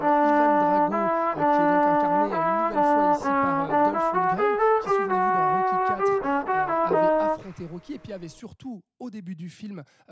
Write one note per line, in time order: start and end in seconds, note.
0.00 0.91 D4
0.91 1.37 E4
1.37 2.30 D4
2.32 2.73 E4
2.73 3.20 D4
3.22 3.69 C#4
3.70 3.93 D4
3.93 4.14 E4
4.14 4.37 F#4
4.37 4.58 G#4
4.58 4.81 A4
4.86 5.09 G4
5.09 5.98 F#4
5.98 6.21 G4
6.22 6.45 C#4
6.47 6.68 F#4
6.68 6.91 E4
6.92 7.38 D#4